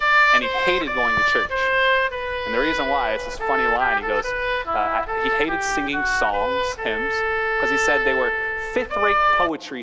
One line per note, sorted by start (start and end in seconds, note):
0.00 0.41 D5
0.41 0.84 C5
0.86 1.49 D5
1.49 2.10 C5
2.10 3.37 B4
3.39 3.79 A4
3.79 4.00 G4
4.01 4.23 A4
4.23 4.65 B4
4.65 5.06 E4
5.06 5.47 A4
5.47 5.90 G4
5.92 6.32 F#4
6.32 6.75 B4
6.77 8.88 A4
8.89 9.49 D5